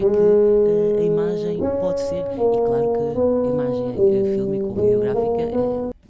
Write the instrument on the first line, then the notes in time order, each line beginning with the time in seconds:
tuba
0.00 G#3
1.60 C#4
2.37 A#3
3.14 B3
3.97 G3
4.76 G#3
5.14 A#3
5.52 B3